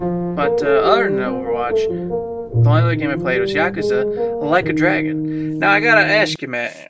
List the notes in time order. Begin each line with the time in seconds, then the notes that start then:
0.00 F3
0.41 A#3
0.63 A3
0.83 G3
1.24 C4
1.45 A#3
1.68 A3
1.88 F3
2.09 A#3
2.53 A#2
2.92 D#3
3.13 F3
3.32 G3
3.77 G#3
4.16 A#3
4.61 D#3